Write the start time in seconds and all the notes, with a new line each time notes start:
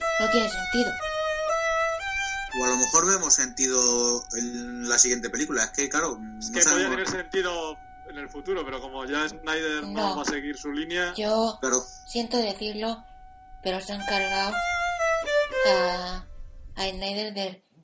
0.00 E5
0.50 F#5
0.99 D#5
1.49 E5
1.99 G5
2.51 A5
3.00 F#5
14.00 G5
14.51 F5
14.98 E5
15.25 D5
15.52 C5